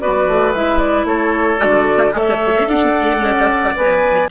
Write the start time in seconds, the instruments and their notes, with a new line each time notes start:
0.00 bassoon B3, clarinet F#4, oboe B4, flute D5
0.27 bassoon A3
0.54 bassoon G#3, clarinet E4, flute E5
0.78 flute D5
1.03 bassoon A3, oboe A4, flute C#5
1.57 bassoon D3, clarinet F#4, flute D5
2.12 bassoon A3, clarinet A4, oboe C#5, flute E5
2.65 bassoon D4, oboe D5, flute F#5
3.19 bassoon C#4
3.75 bassoon B3, clarinet B4, flute G#5